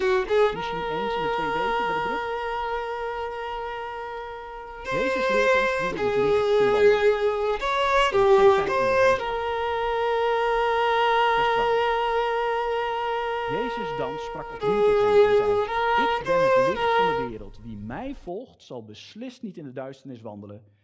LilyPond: \new Staff \with { instrumentName = "violin" } { \time 4/4 \tempo 4 = 111 fis'8 gis'8 ais'2.~ | ais'1~ | ais'4 c''2 gis'4~ | gis'2 cis''4 g'4 |
c''4 ais'2.~ | ais'1~ | ais'2. gis'4~ | gis'4 ais'4 c''4 ais'4 | }